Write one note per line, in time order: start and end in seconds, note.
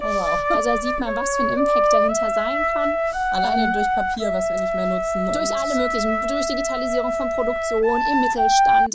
0.00 1.03 D5
1.05 1.56 C#5
1.56 2.08 D5
2.08 3.12 E5
3.12 4.16 F#5
4.18 7.82 E5
7.82 8.34 A5
8.36 8.86 G5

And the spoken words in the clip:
Oh, wow. Also da sieht man, was für ein Impact dahinter sein kann. Alleine ähm, durch Papier, was wir nicht mehr nutzen. Durch alle möglichen, durch Digitalisierung von Produktion, im Mittelstand.